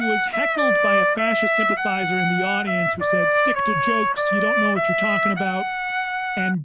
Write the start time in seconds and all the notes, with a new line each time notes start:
0.00 F#5
0.32 E5
0.57 D5
1.17 E5
1.76 F#5
2.66 E5
2.99 D5
3.55 C#5
4.16 D5
4.75 E5
5.35 F#5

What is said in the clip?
was heckled by a fascist sympathizer in the audience who said, Stick to jokes. You don't know what you're talking about. And